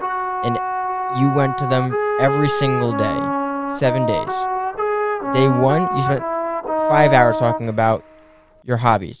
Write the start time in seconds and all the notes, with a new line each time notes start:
0.00 F#4
1.90 G#4
2.87 C#4
3.81 D#4
4.26 F#4
4.77 G#4
5.21 C#4
5.68 F#4
6.16 E4
6.67 D#4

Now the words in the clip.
and you went to them every single day, seven days, day one, you spent five hours talking about your hobbies.